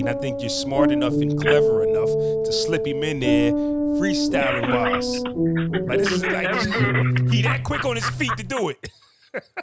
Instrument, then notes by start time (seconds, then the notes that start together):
tuba
0.00 C#4
0.75 D4
1.08 D3
1.42 A3
3.23 D4
4.32 C#4
4.66 B3
5.35 E3
5.72 F#3
5.92 G3
6.09 F#3
6.78 B2